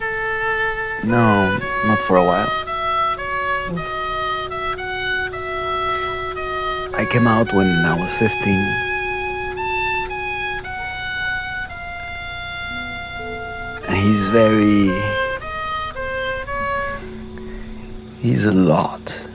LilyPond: \new Staff \with { instrumentName = "oboe" } { \time 4/4 \tempo 4 = 113 a'2 b'4 cis''4 | dis''4 e''4 cis''4 dis''4~ | dis''8 e''8 fis''4 e''2 | dis''4 cis''4 fis''4 gis''4~ |
gis''2 a''4 gis''4 | fis''2 f''2~ | f''2 dis''2 | c''4 dis''4 c''4 cis''4 | }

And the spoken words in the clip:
No, not for a while. I came out when I was 15. And he's very He's a lot